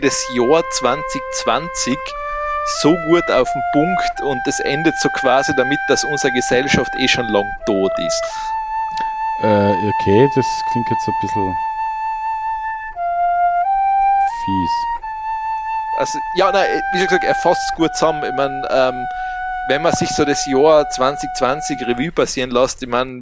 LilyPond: \new Staff \with { instrumentName = "flute" } { \time 4/4 \tempo 4 = 87 c''2. d''4 | e''4 f''4 g''2~ | g''2. e''4 | a''1~ |
a''2~ a''8. f''4 g''16~ | g''8. ais''4 a''2 g''16~ | g''4.~ g''16 fis''2~ fis''16~ | fis''1 | }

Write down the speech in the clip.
das Jahr 2020 so gut auf den Punkt und das endet so quasi damit, dass unsere Gesellschaft eh schon lang tot ist. Äh, okay, das klingt jetzt ein bisschen fies. Also, ja, nein, wie schon gesagt, er fasst es gut zusammen. Ich meine, ähm, wenn man sich so das Jahr 2020 Revue passieren lässt, ich meine,